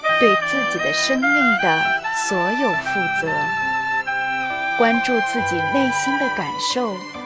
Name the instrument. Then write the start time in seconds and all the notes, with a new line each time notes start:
trumpet
0.03 D#5
0.40 D5
0.77 D#5
1.21 F5
1.58 G5
2.03 A5
2.84 G5
3.25 A5
4.05 G5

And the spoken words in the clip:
对自己的生命的所有负责。关注自己内心的感受、